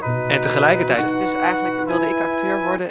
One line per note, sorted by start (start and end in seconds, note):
0.00 0.96 B2
0.00 0.92 D#4
0.00 0.97 F#4
0.00 0.93 B4
0.93 1.88 D#4
0.93 1.86 F#4
0.93 2.78 B4
0.93 1.85 F#5
1.86 2.78 E4
1.86 2.78 G#5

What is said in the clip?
En tegelijkertijd... Dus, dus eigenlijk wilde ik acteur worden